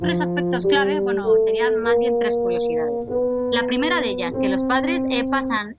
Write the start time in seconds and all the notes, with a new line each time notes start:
0.00 F3
0.62 G3
1.23 A3
1.83 A#3
3.09 B3
4.33 C4